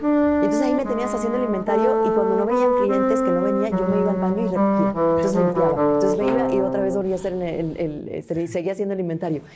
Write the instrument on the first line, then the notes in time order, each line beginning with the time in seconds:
bassoon
0.00 D4
0.84 G#3
1.65 A3
2.47 B3
2.87 C4
3.70 F#3
4.54 G3
4.93 E3
5.33 F3
5.54 E3
5.74 D3
6.18 C3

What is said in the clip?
Y entonces ahí me tenías haciendo el inventario y cuando no veían clientes que no venían, yo me iba al baño y recogía. Entonces limpiaba. Entonces me iba y otra vez volvía a hacer el, seguía haciendo el inventario.